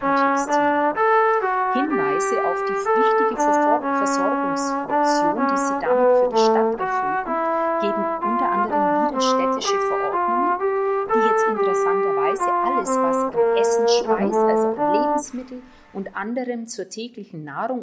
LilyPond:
\new Staff \with { instrumentName = "trombone" } { \time 4/4 \tempo 4 = 126 cis'4 d'4 a'4 fis'4 | g'2 a'4 d'4 | cis'2~ cis'16 d'4 cis'8.~ | cis'16 b4 a4 fis'4 e'8.~ |
e'4~ e'16 f'4 d'4 c'8.~ | c'16 g'4 f'4 g'4 a'8.~ | a'16 g'4.~ g'16 f'4 c'4 | ais4. a16 g16 a4 d'4 | }